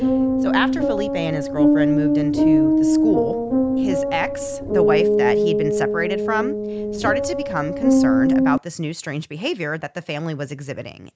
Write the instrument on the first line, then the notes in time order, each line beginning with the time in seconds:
tuba
0.00 C4
0.78 C#4
1.56 D4
2.37 D#4
3.13 A#3
3.50 C4
3.88 C#4
4.68 G#3
7.03 C#4
7.81 C4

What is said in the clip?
So, after Felipe and his girlfriend moved into the school, his ex, the wife that he'd been separated from, started to become concerned about this new strange behavior that the family was exhibiting.